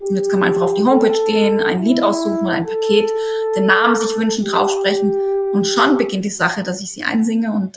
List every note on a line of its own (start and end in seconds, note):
0.00 0.88 G4
0.88 1.76 A4
1.76 2.64 E4
2.64 4.40 A4
4.41 6.17 G4